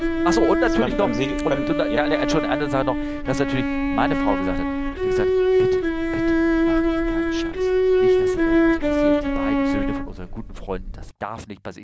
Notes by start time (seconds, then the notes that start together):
0.00 E4
0.89 D4
3.23 C#4
4.96 F#4
5.82 E4
7.54 F#4
8.36 E4
8.81 D4
9.22 C#4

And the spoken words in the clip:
Achso, und natürlich beim, noch, Segel, und, beim, ja. ja, Entschuldigung, eine Sache noch, dass natürlich meine Frau gesagt hat, die gesagt, bitte, bitte, mach keinen Scheiß. Nicht, dass da irgendwas passiert. Die beiden Söhne von unseren guten Freunden, das darf nicht passieren.